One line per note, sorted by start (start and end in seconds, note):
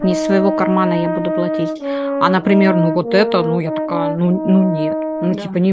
0.00 1.79 D#4
1.79 2.39 C#4
2.40 3.00 D#4
3.01 3.61 A#3
3.61 3.88 D#4
3.88 4.18 D4
4.23 5.41 D#4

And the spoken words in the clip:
не из своего кармана я буду платить. А, например, ну, вот это, ну, я такая, ну, ну нет, ну, да, типа, не